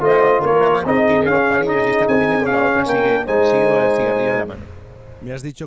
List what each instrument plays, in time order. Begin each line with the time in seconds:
0.00 tuba A3, trombone F4, horn C5, trumpet D#5
0.42 tuba A#3, horn A#4, trumpet C#5
0.85 tuba C4, trombone D#4, horn G#4, trumpet D#5
1.24 tuba C#4, trombone C#4, trumpet F5
1.65 trombone D#4, trumpet D#5
2.07 tuba C4, trumpet G#5
2.45 trombone C#4, tuba C#4, trumpet F5
2.86 tuba A#3, horn A#4, trumpet G5
3.25 tuba G#3, trombone D#4, horn C5, trumpet G#5